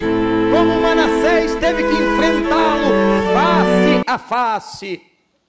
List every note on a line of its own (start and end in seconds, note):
0.00 0.79 A2
0.00 1.61 C4
0.00 1.60 E4
0.00 1.61 A4
0.79 1.60 A3
1.60 2.44 G#3
1.60 3.23 E4
1.60 2.41 B4
1.60 2.43 B4
2.42 2.82 A3
2.42 4.03 A4
2.42 3.24 C#5
2.82 3.23 G3
3.23 4.03 F#3
3.23 3.65 A3
3.23 4.03 D5
3.65 4.03 B3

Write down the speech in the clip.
Como Manassés teve que enfrentá-lo face a face.